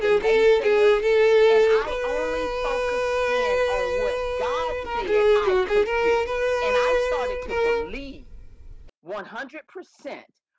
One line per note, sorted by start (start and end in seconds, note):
0.00 0.20 G#4
0.22 0.62 A4
0.63 1.02 G#4
1.02 1.82 A4
1.86 4.84 B4
4.84 5.04 A#4
5.07 5.46 G#4
5.46 5.66 F#4
5.68 5.85 G#4
5.85 6.25 A#4
6.25 7.46 B4
7.48 7.88 A#4